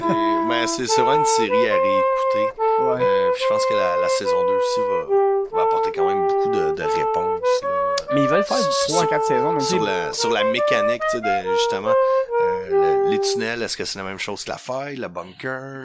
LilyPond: \new Staff \with { instrumentName = "saxophone" } { \time 4/4 \tempo 4 = 142 e'2 a'4. b'8 | c''2 a'4 b'4 | c''2 b'2 | g'4 a'4 g'2 |
a'4. b'8 cis''4 d''4 | cis''4 a'2. | ais'8 c''8 d''4 dis''8 f''8 ais'4 | c''4 ais'4 g'2 | }